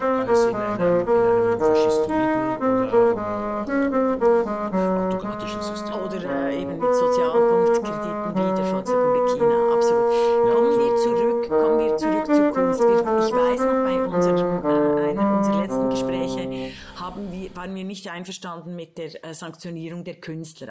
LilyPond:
\new Staff \with { instrumentName = "bassoon" } { \time 4/4 \tempo 4 = 115 c'8 ais8 gis8 f8 ais4 dis4 | dis'4 c'8 ais8 gis4 cis'8 c'8 | ais8 gis8 fis4 gis2 | cis4 b4 ais4 gis4 |
fis4 b4 ais2~ | ais2 dis4 dis'8 d'8 | c'8 ais8 a8 b8 c'4 f4 | d4 g4 c2 | }